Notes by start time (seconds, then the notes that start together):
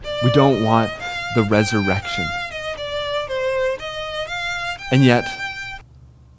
0.03 D5
0.50 D#5
0.99 F5
1.51 G5
2.01 F5
2.50 D#5
2.77 D5
3.27 C5
3.79 D#5
4.27 F5
4.78 G5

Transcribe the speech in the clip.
We don't want the resurrection. And yet,